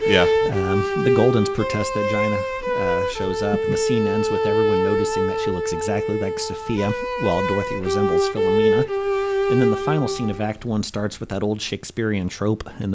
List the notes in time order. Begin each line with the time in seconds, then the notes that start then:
0.00 A4
0.52 G4
1.57 C5
2.62 B4
3.14 A4
6.76 B4
7.84 G4
8.35 A4
8.87 G4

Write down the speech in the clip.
yeah. Um, the Goldens protest that Gina uh, shows up, and the scene ends with everyone noticing that she looks exactly like Sophia, while Dorothy resembles Philomena. And then the final scene of Act One starts with that old Shakespearean trope: an